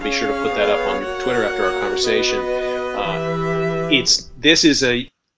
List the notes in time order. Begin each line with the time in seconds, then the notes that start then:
0.00 C#4 G#4 C#5 F5
0.50 B3
1.01 A#3 F#4 F#5
2.01 B3 B4 D#5
3.04 E3 G4 E5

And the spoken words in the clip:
be sure to put that up on Twitter after our conversation, uh, it's this is a